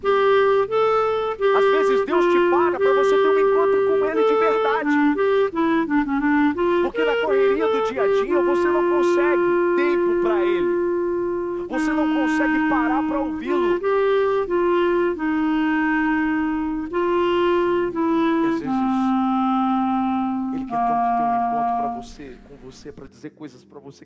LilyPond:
\new Staff \with { instrumentName = "clarinet" } { \time 4/4 \tempo 4 = 87 g'4 a'4 g'4 f'4 | g'2 a'4 d'8 g'8 | e'8 d'16 cis'16 d'8 f'8 ais'8 g'8 a'8 g'8 | f'1~ |
f'4 dis'2~ dis'8 f'8 | g'4 f'4 dis'2~ | dis'8 f'4. e'4 c'4~ | c'2 ais2 | }